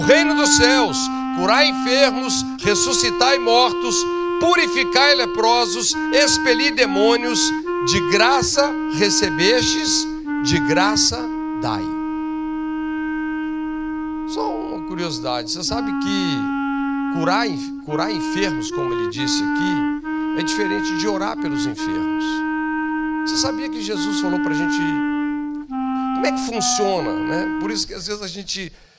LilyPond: \new Staff \with { instrumentName = "clarinet" } { \time 4/4 \tempo 4 = 69 d'4 c'2 f'4~ | f'2~ f'8. dis'4 cis'16~ | cis'16 dis'8 f'4 dis'2 d'16~ | d'8. dis'2.~ dis'16~ |
dis'2 cis'2~ | cis'8 dis'4 f'8 d'4 dis'4~ | dis'8 d'8 dis'2~ dis'8 d'8~ | d'4. c'4 b8 dis'4 | }